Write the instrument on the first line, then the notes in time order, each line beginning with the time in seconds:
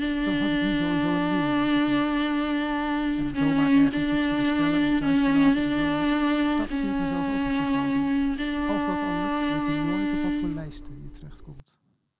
viola
0.00 D4
3.34 C#4
3.92 D4
5.02 C#4
5.55 D4
6.70 C#4
8.38 D4